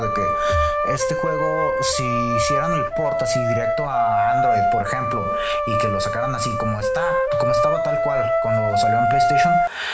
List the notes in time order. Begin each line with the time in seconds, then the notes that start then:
0.00 D5
0.98 C5
1.92 D5
2.90 E5
3.91 F5
4.83 D5
6.80 C5
7.26 D5
7.74 E5
8.71 F5